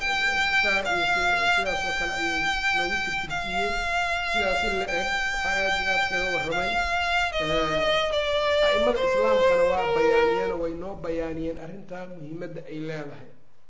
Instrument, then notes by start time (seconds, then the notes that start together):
violin
0.00 G5
0.85 F5
1.65 G5
3.29 F5
4.87 G5
6.51 F5
7.32 D#5
8.12 D5
8.95 C5
9.76 A#4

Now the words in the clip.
saa iyo sidaas oo kale ayuu noogu tirtirsiiyey sidaasi la eg waxaa aada iyo aada kaga warramay a'imada islaamkana waa bayaaniyeen oo way noo bayaaniyeen arrintaa muhiimadda ay leedahay.